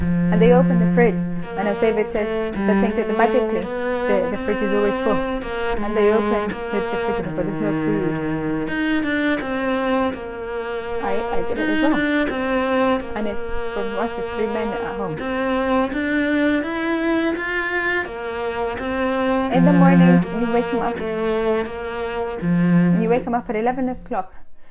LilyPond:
\new Staff \with { instrumentName = "cello" } { \time 4/4 \tempo 4 = 83 f2 ais4 a8 g8 | a4 b4 c'4. ais8 | gis4 ais4 dis2 | dis'8 d'8 c'4 ais2 |
dis'8 d'8 c'4 ais2~ | ais4 c'4 d'4 e'4 | f'4 ais4 c'4 f4 | ais4 a4 ais4 f4 | }